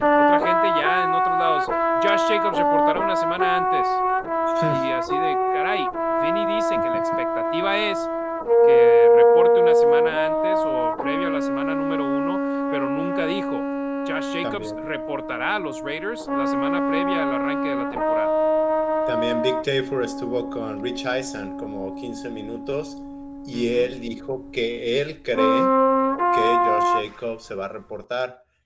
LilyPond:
\new Staff \with { instrumentName = "trombone" } { \time 4/4 \tempo 4 = 71 d'8 e'8 fis'4 e'4 d'8 e'8 | fis'4 e'4 fis'4 e'4~ | e'2 ais2 | dis'4 cis'2.~ |
cis'4~ cis'16 dis'2 cis'8.~ | cis'4~ cis'16 dis'2 cis'8.~ | cis'1~ | cis'2 c'4 f'4 | }